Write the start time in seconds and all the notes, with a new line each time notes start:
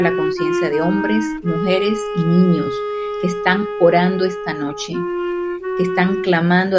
0.00 F#4
0.35 F4
0.69 D#4
1.42 G#4
4.91 F4
5.60 F#4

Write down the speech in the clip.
la conciencia de hombres, mujeres y niños que están orando esta noche, que están clamando